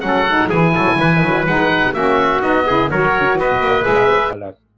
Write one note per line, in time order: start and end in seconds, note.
0.00 0.50 F#3
0.00 0.25 C#4
0.00 0.48 F#5
0.07 0.48 A4
0.28 0.51 D#4
0.48 0.75 E3
0.48 1.47 E4
0.48 0.72 G#4
0.48 1.46 G#5
0.74 0.99 F#3
0.74 0.98 A4
0.99 1.22 E3
0.99 1.95 B4
1.22 1.46 F#3
1.46 1.93 G#3
1.46 1.94 D#4
1.46 1.93 F#5
1.93 2.41 A#3
1.93 2.41 C#4
1.93 2.66 F#4
1.93 2.41 E5
2.41 2.90 B3
2.41 2.65 D#4
2.41 2.89 D#5
2.66 2.90 E4
2.66 2.90 G#4
2.90 3.37 F#3
2.90 3.81 F#4
2.90 3.38 A#4
2.90 3.38 C#5
3.37 3.60 B3
3.37 4.33 B4
3.37 3.84 D#5
3.60 3.84 A#3
3.81 4.33 G#3
3.81 4.29 G#4
3.81 4.32 E5